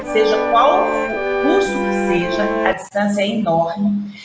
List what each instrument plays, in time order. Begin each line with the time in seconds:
0.00 cello B3, horn D4, saxophone D5, oboe G5
0.55 cello A3, saxophone C5
1.10 cello B3, horn G4, saxophone D5
1.65 cello G3, horn F4, saxophone B4
2.18 cello A3, horn E4, saxophone C5